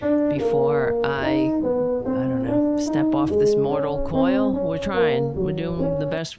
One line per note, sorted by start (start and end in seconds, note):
0.01 0.39 D4
0.39 1.21 A#3
1.22 1.63 D#4
1.63 2.04 B3
2.05 2.46 C4
2.48 2.86 D4
2.86 3.27 D#4
3.29 3.68 G#3
3.68 4.09 C#4
4.13 4.53 C4
4.53 4.94 C#4
4.94 5.35 A#3
5.35 5.76 F#3
5.79 6.18 C#4